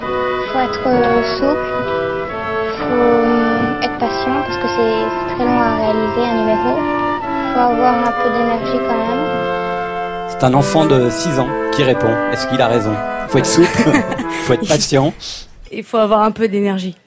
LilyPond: <<
  \new Staff \with { instrumentName = "flute" } { \time 4/4 \tempo 4 = 131 dis''4 e''4 fis''8 e''8 dis''4 | e''2 fis''2~ | fis''8. g''4 a''2 ais''16~ | ais''4.~ ais''16 a''4 ais''4 a''16~ |
a''16 g''8 f''2 e''4 f''16~ | f''2. d''4 | e''4 c''4 d''4 e''4~ | e''4 c''4 d''8 c''8 b'4 | }
  \new Staff \with { instrumentName = "oboe" } { \time 4/4 b'2 cis''4 b'4~ | b'4 cis''4 d''2~ | d''8. c''2. d''16~ | d''8. c''2 d''4 e''16~ |
e''8. d''2 c''4~ c''16~ | c''2. b'8 a'8 | b'4 a'4 g'4. a'8 | b'4 a'2 gis'4 | }
  \new Staff \with { instrumentName = "clarinet" } { \time 4/4 fis'4 gis'4 fis'2 | g'4 a'2.~ | a'8. g'4 f'2~ f'16~ | f'8. g'4 f'2 e'16~ |
e'8. a'4 gis'4 g'4 a'16~ | a'2. g'4 | e'2 d'4 c'4 | b4 e'4 a4 e'4 | }
  \new Staff \with { instrumentName = "bassoon" } { \time 4/4 b4 gis4 ais4 b4 | e4 a4 d'2~ | d'8. e'4 f'4 e'4 d'16~ | d'8. e'4 f'4 d'4 cis'16~ |
cis'8. d'8 c'8 b4 c'4 f16~ | f2. g4 | gis4 a4 b4 c'4 | gis4 a4 fis4 e4 | }
>>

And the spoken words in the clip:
Faut être euh, souple, faut euh, être patient parce que c'est très long à réaliser un numéro. faut avoir un peu d'énergie quand même. C'est un enfant de 6 ans qui répond. Est-ce qu'il a raison? Faut être souple, faut être patient. Il faut avoir un peu d'énergie.